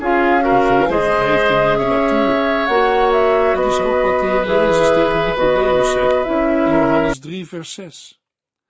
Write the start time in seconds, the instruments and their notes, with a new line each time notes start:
0.00 bassoon C#4, clarinet F4, oboe G#4, flute F5
0.40 clarinet F#4, oboe A#4
0.88 bassoon G#3, clarinet G#4, oboe C5, flute D#5
1.76 bassoon C#4, oboe C#5, flute E5
2.66 bassoon A#3, clarinet F#4, flute F#5
3.12 flute E5
3.55 bassoon B3, oboe B4, flute D#5
4.45 bassoon E3, clarinet G#4, flute E5
5.35 bassoon B3, clarinet F#4, flute D#5
6.23 bassoon C#4, clarinet E4, flute E5
6.70 oboe A#4